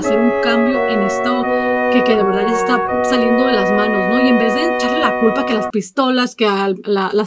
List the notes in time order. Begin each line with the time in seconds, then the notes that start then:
0.00 C#4 G#4 C#5 E5
0.73 A#3 F#4
1.42 B3 B4 D#5
2.16 F#3 A#4 C#5
2.86 B3 B4 D#5